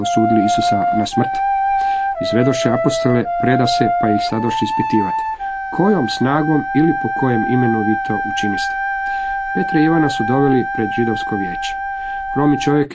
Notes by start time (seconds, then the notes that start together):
0.00 F5
1.11 G5
2.14 E5
3.23 F5
4.29 A5
5.38 G5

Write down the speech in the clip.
osudili Isusa na smrt. Izvedoše apostole, preda se, pa ih sadoši ispitivati. Kojom snagom ili po kojem imenu vi to učiniste? Petre i Ivana su doveli pred židovsko vijeće. Hromi čovjek